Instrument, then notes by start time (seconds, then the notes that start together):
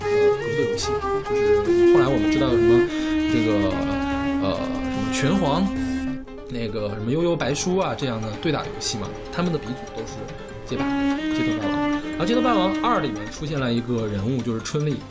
viola
0.01 G#4
0.39 A#4
0.82 G#4
1.01 G4
1.25 G#4
1.66 F4
2.07 D#4
2.49 F4
2.88 D#4
3.70 C#4
4.56 C4
6.22 G#4
10.76 C#4
11.17 D#4
11.61 D4
12.03 D#4